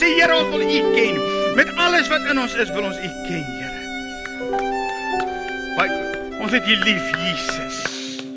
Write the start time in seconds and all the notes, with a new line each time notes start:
0.00 B4
0.51 A4
1.04 D5
1.54 E5
2.62 F#5
4.61 G5
4.71 A5
5.27 G5
6.30 E5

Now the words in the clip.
Sê Here, ons wil U ken. Met alles wat in ons is, wil ons U ken, Here. Ons het U lief, Jesus.